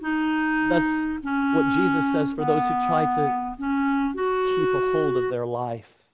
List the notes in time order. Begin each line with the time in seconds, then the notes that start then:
0.00 D#4
1.23 C#4
2.36 B3
3.58 C#4
4.14 F#4